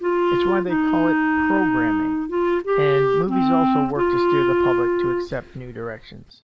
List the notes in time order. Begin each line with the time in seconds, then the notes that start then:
0.00 F4
0.66 D#4
2.28 F4
2.64 G4
3.26 C4
3.95 F4